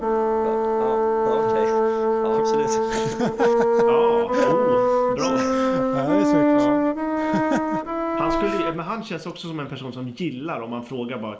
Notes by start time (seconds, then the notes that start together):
0.00 A3
3.37 A#3
4.26 B3
5.18 C4
6.06 D4
6.95 D#4
7.85 E4